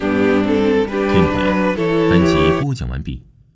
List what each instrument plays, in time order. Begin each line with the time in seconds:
0.00 cello G2, viola B3, violin D4 G4
0.42 viola C4, violin A4
0.84 cello G3, violin B4
0.90 viola D4, violin G4
1.32 cello F#3, violin B4
1.76 cello E3, viola E4, violin A4 C#5
2.20 violin G4